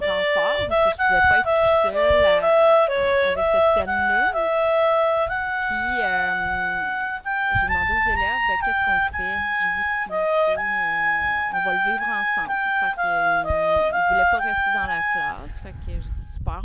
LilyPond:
\new Staff \with { instrumentName = "clarinet" } { \time 4/4 \tempo 4 = 125 d''4. e''8 fis''4 e''4 | d''4 e''4 cis''4 e''4 | fis''4 e''2 fis''4~ | fis''2. g''4 |
a''4 ais''4 g''4 gis''4~ | gis''4 dis''4 gis''2 | g''4 gis''4 g''4 f''4 | dis''4 f''4 g''4 gis''4 | }